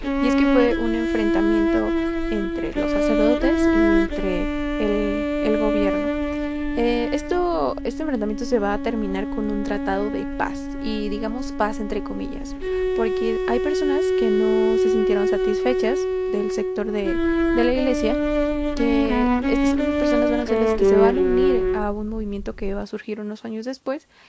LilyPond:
\new Staff \with { instrumentName = "viola" } { \time 4/4 \tempo 4 = 88 cis'4 e'2. | d'4 e'4 d'2~ | d'2. cis'4~ | cis'1~ |
cis'2~ cis'8 fis'4.~ | fis'1~ | fis'4 e'4 d'4. cis'8 | b8 cis'8 d'4 a8 g8 fis4 | }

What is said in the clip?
Y es que fue un enfrentamiento entre los sacerdotes y entre el, el gobierno. Eh, esto, este enfrentamiento se va a terminar con un tratado de paz, y digamos paz entre comillas, porque hay personas que no se sintieron satisfechas del sector de, de la iglesia que estas mismas personas van a ser las que se van a unir a un movimiento que va a surgir unos años después,